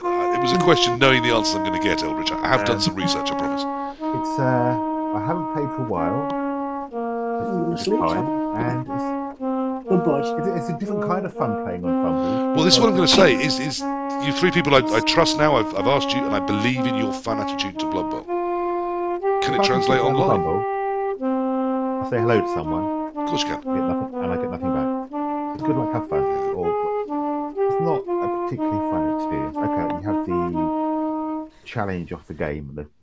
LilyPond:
\new Staff \with { instrumentName = "saxophone" } { \time 4/4 \tempo 4 = 61 f'4 dis'2 cis'4 | dis'2 cis'4 ais4 | dis'4 cis'8 c'8 ais4 gis8 ais8 | c'2 cis'4 dis'4 |
cis'4 c'8 cis'8 dis'8 f'4 g'8~ | g'4. c'4 f'8 dis'8 d'8 | c'8 b8 c'8 d'8 dis'8 g'8 gis'8 d'8 | g'8 f'8 dis'4 d'8 dis'16 f'16 dis'4 | }